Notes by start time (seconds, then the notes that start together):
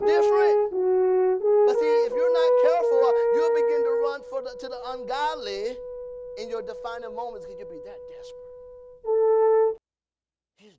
0.00 G#4
0.71 F#4
1.40 G#4
1.73 A#4
2.10 B4
2.78 A#4
4.17 B4
9.04 A4